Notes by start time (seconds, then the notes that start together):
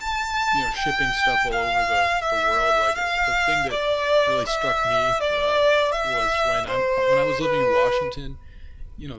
0.00 A5
0.75 G5
1.52 F5
2.21 E5
2.95 F5
3.70 D5
4.46 E5
5.20 D5
5.92 E5
6.67 C5
7.40 B4